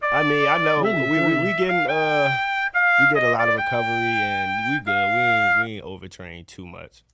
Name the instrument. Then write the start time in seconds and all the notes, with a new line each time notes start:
trumpet
0.01 D5
0.83 E5
1.67 F5
1.88 G5
2.73 F5
3.14 D#5
3.38 D5
3.57 G5
4.86 F5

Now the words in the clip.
I mean, I know Really we, we we getting uh we did a lot of recovery and we good. We ain't we ain't overtrained too much.